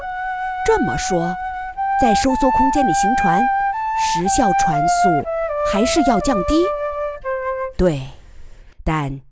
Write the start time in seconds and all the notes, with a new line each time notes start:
0.00 F#5
1.75 G5
2.27 A5
2.74 G5
3.72 A5
4.24 G5
4.72 F5
5.24 E5
5.48 D5
5.73 E5
5.95 F5
6.19 D5
7.23 C5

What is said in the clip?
这么说，在收缩空间里行船，时效船速还是要降低？对，但。